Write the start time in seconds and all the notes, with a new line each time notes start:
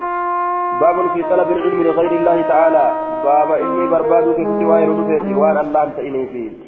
0.00 F4
1.19 D#4
1.59 G4
2.03 D#4
3.58 C4
3.99 A#3
4.39 G#3
5.21 G3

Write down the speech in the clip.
باب في طلب العلم لغير الله تعالى. باب علمي برباد كيف تواين ودفيتي. وان الله انت فيه